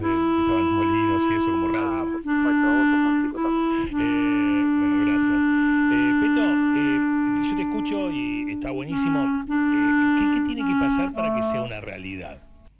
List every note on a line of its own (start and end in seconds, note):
0.00 2.22 E4
2.23 3.33 D4
3.33 3.88 E4
3.89 8.87 D4
8.87 9.43 C#4
9.47 10.55 D4
10.55 11.11 C#4
11.12 11.67 A3